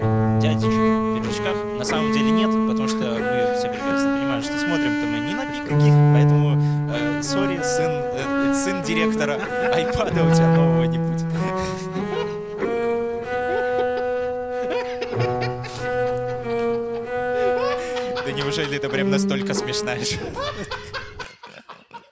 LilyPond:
\new Staff \with { instrumentName = "double bass" } { \time 4/4 \tempo 4 = 95 a,4 a4 gis4 a4~ | a4 b4 cis'4 d'4~ | d'4 d2 d'8 cis'8 | b4 cis'4 a4 b4 |
e2 fis4 gis4 | ais4 b2. | b,4 b4 ais4 b4~ | b4 gis4 g4 gis4 | }